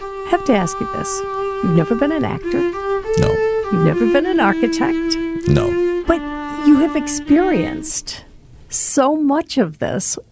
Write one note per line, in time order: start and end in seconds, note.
0.00 2.42 G4
2.43 2.73 F4
2.73 3.03 G4
3.04 3.64 A4
3.64 3.93 G4
3.93 4.23 F4
4.23 5.43 E4
5.43 6.04 F4
6.06 7.25 D4
7.25 7.86 D#4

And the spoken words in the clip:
I have to ask you this. You've never been an actor, No, you've never been an architect, no. but you have experienced so much of this